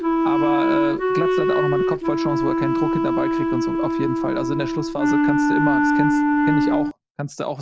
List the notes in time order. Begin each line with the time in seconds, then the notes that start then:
0.00 E4
0.97 F#4
2.01 E4
4.95 D4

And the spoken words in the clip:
Aber äh, Glatzel hat auch nochmal eine Kopfballchance, wo er keinen Druck hinter kriegt und so, auf jeden Fall. Also in der Schlussphase kannst du immer, das kennst, kenne ich auch, kannst du auch,